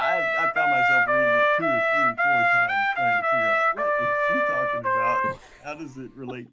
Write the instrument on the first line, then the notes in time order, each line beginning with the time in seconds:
trumpet
0.00 E5
0.55 F5
1.07 D5
1.61 E5
2.17 F5
2.68 G5
2.96 F5
3.22 E5
3.77 D5
4.83 C5